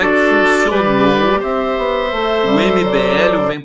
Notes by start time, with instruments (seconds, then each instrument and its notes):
0.00 bassoon D4, clarinet F#4, oboe A4, flute D5
0.68 bassoon G3, clarinet G4, oboe B4
1.40 bassoon C4, oboe C5, flute E5
1.78 bassoon B3
2.11 bassoon A3, clarinet A4
2.45 bassoon G3
2.81 bassoon F#3, flute D5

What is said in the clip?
é que funcionou o MBL, o Vem